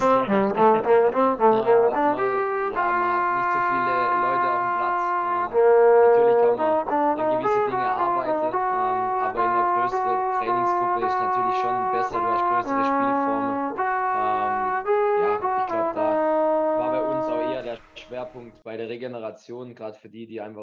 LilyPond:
\new Staff \with { instrumentName = "trombone" } { \time 4/4 \tempo 4 = 109 c'8 g8 a8 ais8 c'8 a8 ais8 d'8 | g'4 f'2.~ | f'2 ais2 | dis'8 d'8 dis'8 gis'8 fis'8 f'8 dis'8 fis'8~ |
fis'4 f'4 fis'4 f'4 | fis'2 f'4 cis'4~ | cis'4 fis'2 gis'4 | fis'8 e'8 dis'2. | }